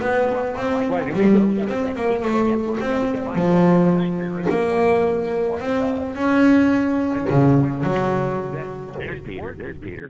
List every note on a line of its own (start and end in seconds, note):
0.00 0.56 B3
0.56 1.12 C4
1.13 1.69 G3
1.69 1.95 C4
1.95 2.22 A#3
2.22 2.78 A3
2.80 3.35 C4
3.35 4.47 F3
4.49 5.59 A#3
5.59 6.15 C4
6.15 7.27 C#4
7.29 7.83 C#3
7.83 8.95 F#3